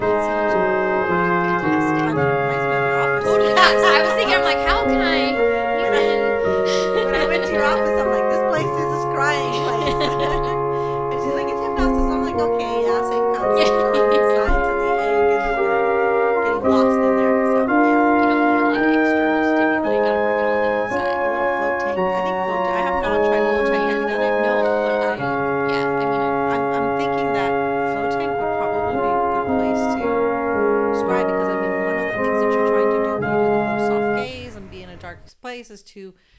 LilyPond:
<<
  \new Staff \with { instrumentName = "trumpet" } { \time 4/4 \tempo 4 = 56 c''2 f''4 dis''4 | f''2 dis''2 | cis''1~ | cis''8 dis''4 f''2 dis''8~ |
dis''8 f''4 g''4 gis''4.~ | gis''8 ais''4 gis''4. fis''8 f''8~ | f''1~ | f''4 dis''2 f''4 | }
  \new Staff \with { instrumentName = "horn" } { \time 4/4 gis'2 cis''4 c''4 | cis''2. c''4 | gis'2.~ gis'8 ais'8~ | ais'8 c''4 gis'4 ais'4 c''8~ |
c''8 ais'2 c''4 cis''8~ | cis''2~ cis''8 c''4 gis'8~ | gis'1 | ais'2 gis'2 | }
  \new Staff \with { instrumentName = "trombone" } { \time 4/4 dis'4 f'8 fis'8 gis'2~ | gis'4 ais'2 gis'8 fis'8 | f'1 | fis'4 gis'8 f'8 gis'8 g'8. f'16 g'8~ |
g'8 f'4 dis'2 f'8~ | f'8 fis'8 f'8 dis'8 cis'8 dis'4 cis'8~ | cis'2~ cis'8 dis'8 f'8 dis'8 | cis'2 c'4 gis4 | }
  \new Staff \with { instrumentName = "tuba" } { \time 4/4 gis8 fis8 f8 dis8 cis4 gis4 | cis'8 c'8 ais8 gis8 fis4 gis4 | cis2~ cis8 cis'8 c'8 ais8~ | ais8 gis4 cis'2 c'8~ |
c'8 d'4 dis'4 gis4 cis'8~ | cis'8 fis4 gis2 cis8~ | cis2. cis'8 c'8 | ais8 gis8 fis4 gis4 cis4 | }
>>